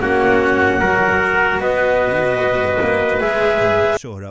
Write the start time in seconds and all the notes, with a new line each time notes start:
0.00 A#3 C#4 F#4 F#5
0.79 F#3 F#4 A#4
1.58 B3 B4 D#5
2.81 A#3
3.20 G#3 G#4 E5